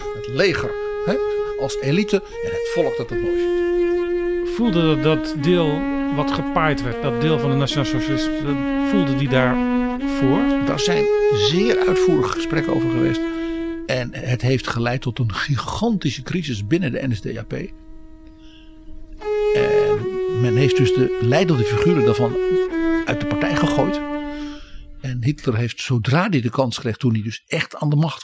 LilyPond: \new Staff \with { instrumentName = "viola" } { \time 4/4 \tempo 4 = 78 gis'2. ais'4 | f'2 dis'4 cis'4~ | cis'4 ais4 dis'4 cis'4 | b4 cis'4 gis'4 fis'4 |
e'2 dis'2~ | dis'1~ | dis'4 gis'4 fis'2 | gis'4 fis'8 e'8 d'2 | }